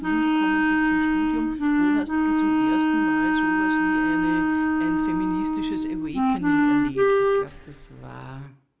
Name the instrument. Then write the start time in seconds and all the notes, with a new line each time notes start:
clarinet
0.00 D#4
1.57 D4
2.05 D#4
6.11 C4
6.38 D4
6.94 G4